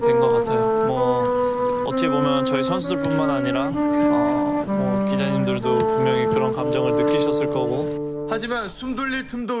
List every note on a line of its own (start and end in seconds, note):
0.00 0.44 A#3
0.44 0.91 A3
0.94 1.88 B3
1.88 2.81 C4
2.81 3.72 C#4
3.72 4.65 D4
4.65 5.59 G3
5.61 6.54 A3
6.54 8.42 D3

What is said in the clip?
된것 같아요. 뭐 어떻게 보면 저희 선수들뿐만 아니라 어, 뭐 기자님들도 분명히 그런 감정을 느끼셨을 거고. 하지만 숨 돌릴 틈도